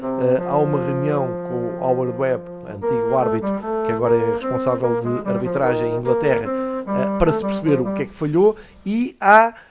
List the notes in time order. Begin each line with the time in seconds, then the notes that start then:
0.00 C3
0.37 F3
2.81 A#3
3.19 A3
3.41 G3
3.61 A3
4.03 A#3
4.40 C4
4.82 A#3
5.04 G#3
5.24 G3
5.43 F3
5.61 D#3
6.04 A#3
6.43 C4
6.86 G3
7.23 A3
7.41 G3
7.65 F3
7.83 G3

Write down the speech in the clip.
Uh, há uma reunião com o Howard Webb, antigo árbitro, que agora é responsável de arbitragem em Inglaterra, uh, para se perceber o que é que falhou. E há,